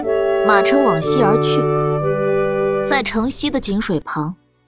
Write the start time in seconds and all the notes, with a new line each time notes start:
0.00 A3 G4 C#5 E5
1.00 D3 F#4 A4 D5
2.01 G3 G4 B4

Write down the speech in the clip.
马车往西而去。在城西的井水旁，